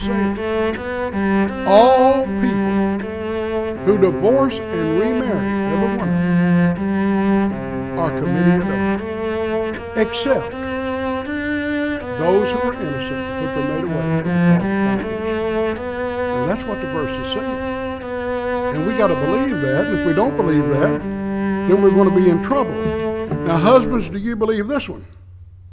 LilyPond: \new Staff \with { instrumentName = "cello" } { \time 4/4 \tempo 4 = 80 g8 a8 b8 g8 c'4 g4 | a4 c4 a4 g4 | f4 g4 c4 f8 g8 | a4 ais4 c'4 d'4 |
b4 c'4. e8 f8 g8 | a4 b4 c'2 | b4 c'4 d'4 d4 | g2 a4 d4 | }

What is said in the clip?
saying all people who divorce and remarry, every one of them, are committing adultery, except those who were innocent and put their mate away for the cause of fornication. Now, that's what the verse is saying. And we got to believe that. And if we don't believe that, then we're going to be in trouble. Now, husbands, do you believe this one?